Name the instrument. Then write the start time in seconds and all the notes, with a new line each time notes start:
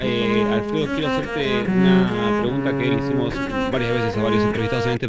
cello
0.02 G#3
0.85 C#4
1.02 C4
1.24 A#3
1.44 G#3
1.66 F#3
2.08 G#3
2.47 C#3
3.34 C#4
3.50 C4
3.75 A#3
4.13 G#3
4.56 A#3